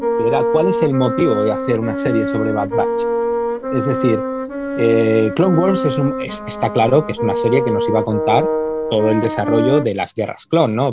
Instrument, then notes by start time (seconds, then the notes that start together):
bassoon
0.00 A#3
0.90 C4
1.79 C#4
2.69 A#3
3.61 C4
4.48 C#4
5.40 C4
6.26 G#3
7.16 A#3
8.08 D#3
8.96 D#4
9.42 D4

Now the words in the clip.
que era cuál es el motivo de hacer una serie sobre Bad Batch. Es decir, eh, Clone Wars es está claro que es una serie que nos iba a contar todo el desarrollo de las guerras clon, ¿no?